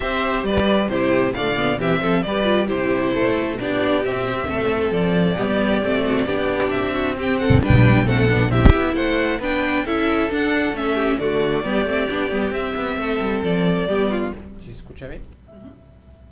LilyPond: <<
  \new Staff \with { instrumentName = "violin" } { \time 4/4 \tempo 4 = 134 e''4 d''4 c''4 f''4 | e''4 d''4 c''2 | d''4 e''2 d''4~ | d''2. e''4 |
g''8 fis''8 g''4 fis''4 e''4 | fis''4 g''4 e''4 fis''4 | e''4 d''2. | e''2 d''2 | }
  \new Staff \with { instrumentName = "violin" } { \time 4/4 c''4 b'4 g'4 d''4 | g'8 a'8 b'4 g'4 a'4 | g'2 a'2 | g'4. fis'8 g'4. fis'8 |
g'8 a'8 b'4 a'4 g'4 | c''4 b'4 a'2~ | a'8 g'8 fis'4 g'2~ | g'4 a'2 g'8 f'8 | }
  \new Staff \with { instrumentName = "viola" } { \time 4/4 g'2 e'4 a8 b8 | c'4 g'8 f'8 e'2 | d'4 c'2. | b4 c'4 d'2 |
c'4 d'4 c'8 d'8 e'4~ | e'4 d'4 e'4 d'4 | cis'4 a4 b8 c'8 d'8 b8 | c'2. b4 | }
  \new Staff \with { instrumentName = "cello" } { \time 4/4 c'4 g4 c4 d4 | e8 f8 g4 c4 a4 | b4 c'4 a4 f4 | g4 a4 b4 c'4~ |
c'4 g4 a8 b8 c'8 b8 | a4 b4 cis'4 d'4 | a4 d4 g8 a8 b8 g8 | c'8 b8 a8 g8 f4 g4 | }
>>